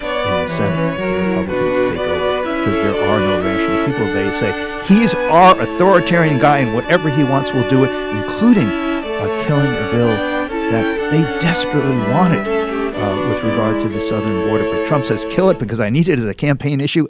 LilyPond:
<<
  \new Staff \with { instrumentName = "violin" } { \time 4/4 \tempo 4 = 123 d''4 cis''2 b'4 | d''4 e''4 d''4 e''4 | fis''2 gis''4 a''4~ | a''1~ |
a''2.~ a''8 fis''8~ | fis''8 g''4 a''8 g''8 fis''4.~ | fis''8 e''2 d''4.~ | d''8 cis''2.~ cis''8 | }
  \new Staff \with { instrumentName = "violin" } { \time 4/4 cis''8 b'4. ais'4 fis'4 | b'4. a'4 b'8 a'4~ | a'2 b'4 cis''4~ | cis''2 d''2~ |
d''4. e''4 d''8 cis''8 d''8~ | d''4. a'2 b'8~ | b'4. a'8 g'8 fis'4 e'8~ | e'8 a'2.~ a'8 | }
  \new Staff \with { instrumentName = "viola" } { \time 4/4 d'8 fis'8 g'8 cis'8 fis'8 e'8 d'4 | fis'4 e'4 fis'4 e'4 | d'2. e'4~ | e'2 fis'2~ |
fis'4. e'4 a'4.~ | a'8 d'4 e'4 d'4.~ | d'4. cis'4 d'4 b8 | e'1 | }
  \new Staff \with { instrumentName = "cello" } { \time 4/4 b4 e4 fis4 b,4 | b4 cis'4 d'4 cis'4 | d'2 b4 a4~ | a2 d'2~ |
d'4. cis'4 a4 d'8 | cis'8 b4 cis'4 d'8 cis'8 b8 | a8 g4 a4 b4 gis8~ | gis8 a2.~ a8 | }
>>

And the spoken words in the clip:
in the Senate if the Republicans take over because there are no rational people. They say he's our authoritarian guy and whatever he wants, we'll do it, including uh, killing a bill that they desperately wanted. Uh, with regard to the southern border. But Trump says, kill it because I need it as a campaign issue.